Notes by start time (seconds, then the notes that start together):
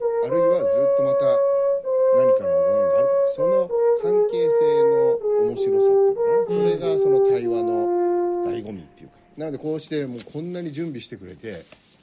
0.00 A#4
0.28 C5
0.58 C#5
1.84 C5
2.41 C#5
3.36 C5
3.69 A#4
3.99 G#4
4.29 A#4
5.20 G#4
5.55 G4
6.15 A#4
6.46 G#4
6.81 G4
7.41 F4